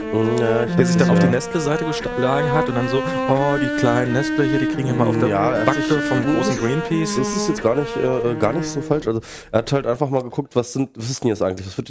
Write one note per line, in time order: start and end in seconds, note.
0.00 0.67 A3
0.67 1.33 F3
1.33 2.01 A#3
2.04 2.68 B3
2.68 3.36 C4
3.37 4.04 D4
4.06 4.73 D#4
4.73 5.56 D#3
5.56 5.89 D#4
5.89 6.23 D4
6.23 6.56 C4
6.58 6.90 A#3
6.90 7.58 G#3
7.60 8.25 A#3
8.25 8.93 D#3